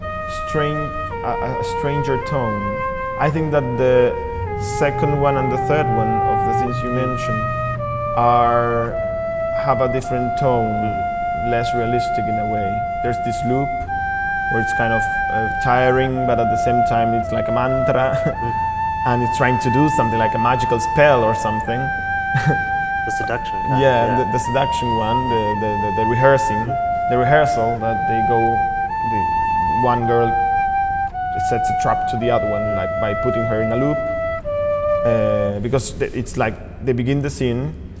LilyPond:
\new Staff \with { instrumentName = "flute" } { \time 4/4 \tempo 4 = 54 dis''4 ais'4 c''4 ais'4 | gis'4 g'4 dis''4 d''4 | e''4 f''2.~ | f''8 g''2 f''4 e''8~ |
e''8 a''2. g''8~ | g''4 a''4 ais''4 a''4 | f''4 g''4 a''4 g''4 | fis''4 e''2 d''4 | }